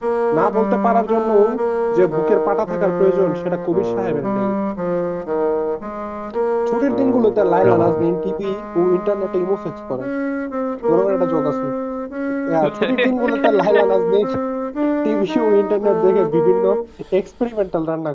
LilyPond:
\new Staff \with { instrumentName = "bassoon" } { \time 4/4 \tempo 4 = 114 ais4 g4 a4 ais4 | dis4 f2 ais,4 | g4 f4 dis4 gis4 | ais4 ais,4 dis2 |
gis2. cis'4 | c'8 ais8 c'2 cis'4 | gis4 cis'4 ais4 c'4 | d'4 dis'4 a4 ais4 | }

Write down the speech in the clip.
না বলতে পারার জন্য যে বুকের পাটা থাকার প্রয়োজন সেটা কবির সাহেবের নেই। ছুটির দিনগুলোতে লাইলা? নাজনীন টিভি ও ইন্টারনেটে ইমোসেক্স করেন। জনগণ এটা যোগ আছে। ছুটির দিনগুলোতে লাইলা নাজনীন টিভি ও ইন্টারনেট দেখে বিভিন্ন এক্সপেরিমেন্টাল রান্না